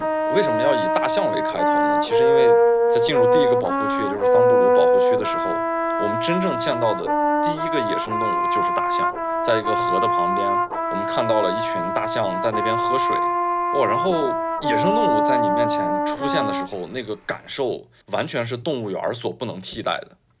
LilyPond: \new Staff \with { instrumentName = "trombone" } { \time 4/4 \tempo 4 = 115 dis'2. d'4 | ais2 b4 cis'4 | b2 e'2~ | e'4. d'4 e'4 f'8~ |
f'4. e'4 f'4.~ | f'8 e'2.~ e'8 | f'2. e'4 | d'2. cis'4 | }